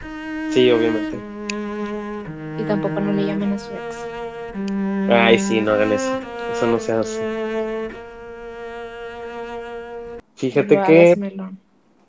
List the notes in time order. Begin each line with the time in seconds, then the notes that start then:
0.02 D#4
1.12 G#3
2.26 D#3
3.42 A#3
4.53 G3
5.66 C4
6.22 A#3
6.76 A3
7.92 A#3